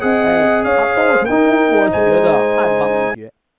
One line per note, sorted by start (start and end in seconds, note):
0.00 0.64 C4
0.00 1.26 G#4
0.00 0.64 D#5
0.00 0.63 F#5
0.64 1.27 C#4
0.64 0.94 C#5
0.64 1.25 F5
0.94 1.26 C5
1.25 1.92 D#4
1.25 3.14 D#4
1.25 1.89 A#4
1.25 1.88 G5
1.90 3.14 G#3
1.90 3.14 C5
1.90 3.14 G#5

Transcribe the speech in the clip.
哎，他都是从中国学的汉方医学，